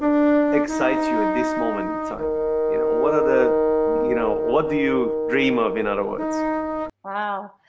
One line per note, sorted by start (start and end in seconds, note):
0.00 0.68 D4
0.68 2.14 D#4
2.17 6.17 D#3
6.17 6.90 D#4